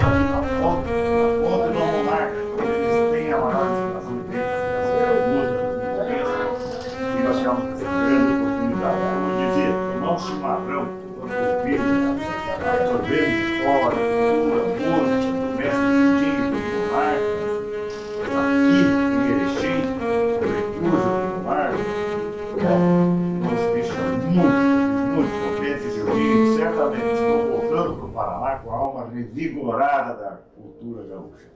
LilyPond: \new Staff \with { instrumentName = "double bass" } { \time 4/4 \tempo 4 = 69 cis'8 c'8 ais4 gis4 ais4 | fis4 b2. | c'4 cis'4 fis2~ | fis4 b8 cis'8 dis'8 b8 e'4 |
ais4 c'4 cis'4 gis4~ | gis4 cis'4. c'8 ais8 gis8 | fis4 gis4 f4 ais8 c'8 | cis'4 gis4 a4 ais4 | }